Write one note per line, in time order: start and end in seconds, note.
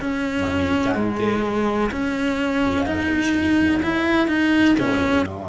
0.00 0.95 C#4
0.95 1.90 G#3
1.91 2.86 C#4
2.86 3.81 D#4
3.82 4.27 E4
4.27 4.74 D#4
4.79 5.26 C#4